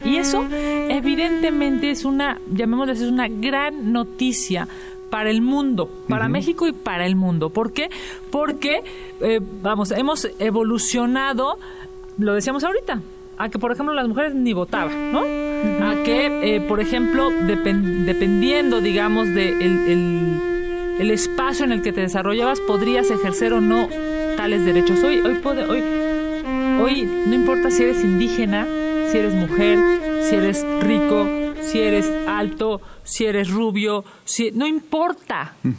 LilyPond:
\new Staff \with { instrumentName = "viola" } { \time 4/4 \tempo 4 = 59 cis'8 d'8 e'4 fis'2~ | fis'1~ | fis'1~ | fis'2~ fis'8 d'4.~ |
d'8 e'4 f'2~ f'8~ | f'2 g'4 f'8 dis'8 | f'4 dis'4 c'8 f'4. | dis'4 f'8 dis'8 d'4 dis'4 | }